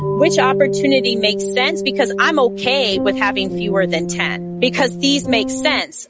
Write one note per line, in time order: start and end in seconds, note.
0.00 2.91 G3
2.94 3.48 C4
3.48 5.23 F3
5.23 5.81 C4